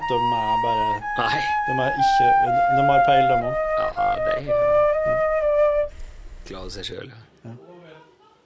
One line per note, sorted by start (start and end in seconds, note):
0.00 0.98 A#5
1.00 1.98 G#5
1.98 2.46 G5
2.46 3.41 F5
3.41 3.91 D#5
3.95 4.15 F5
4.15 4.39 D#5
4.46 4.92 D5
4.92 5.41 D#5
5.41 5.90 D5